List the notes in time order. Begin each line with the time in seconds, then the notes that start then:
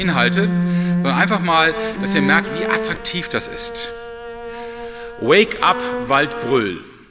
0.01 F3
1.48 A#3
1.70 A3
1.96 G3
2.43 A3
2.95 A#3
5.58 B3
6.11 A#3